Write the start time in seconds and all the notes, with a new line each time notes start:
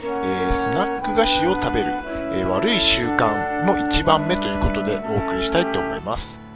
0.00 A#3 C#4 C#5 F#5
0.99 B3 D4 B4 G5
1.51 F#5
2.02 C#4 E4 E5
2.52 A4
3.01 D4 F#5
4.02 G3 B4 E5
5.02 A3 C#4 A4
5.52 G4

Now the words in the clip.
えースナック菓子を食べる、えー悪い習慣の1番目ということでお送りしたいと思います。